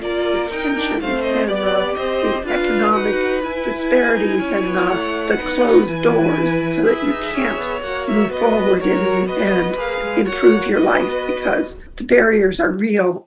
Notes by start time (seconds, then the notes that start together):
0.00 A#3 F4 A#4 D5
0.50 D#4 G5
0.75 D4
1.00 A3 C4 C5 F5
1.21 D#5
1.47 B3 G4 D5
1.94 C4 C5 D#5
2.42 D4 F4 B4 F5
2.92 D#4 F#4 F#5
3.42 E4 G#5
4.15 D#4
4.39 C#4 C#5
4.66 B3
4.88 A3 F#5
5.35 B3 D#4 B4
5.86 E3 E4 G#5
6.83 E4 G#4 E5
7.10 D#4
7.33 C#4 C#5
7.57 B3
7.81 A#3 F#4 F#5
8.07 E5
8.29 B3 B4 D#5
8.80 F#3 A#4 C#5
9.26 B3 B4 D#5
9.76 A#3 G#4 F5
10.01 G#3
10.24 A#3 F#4 C#5 F#5
10.72 B3 B4 D#5